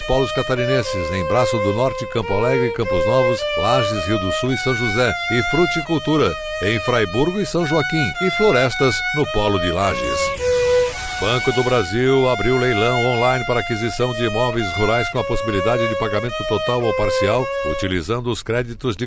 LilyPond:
\new Staff \with { instrumentName = "violin" } { \time 4/4 \tempo 4 = 107 dis''4 d''8 c''2~ c''8 | ais'4 c''4 d''4 dis''4 | fis''4 f''4. dis''4.~ | dis''4. fis''4 f''4 fis''8~ |
fis''8 dis''4 cis''4 b'4 fis''8~ | fis''4. f''2~ f''8~ | f''4 dis''4 f''4 cis''4~ | cis''4 dis''4 c''4 cis''4 | }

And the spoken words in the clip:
polos catarinenses, em Braço do Norte, Campo Alegre, Campos Novos, Lages, Rio do Sul e São José, e fruticultura em Fraiburgo e São Joaquim, e florestas no polo de Lages. Banco do Brasil abriu leilão online para aquisição de imóveis rurais com a possibilidade de pagamento total ou parcial, utilizando os créditos de